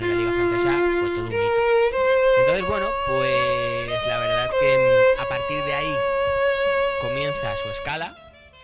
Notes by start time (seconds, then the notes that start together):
0.00 F4
1.30 A#4
1.91 C5
2.59 C#5
3.87 D#5
4.51 C5
5.15 C#5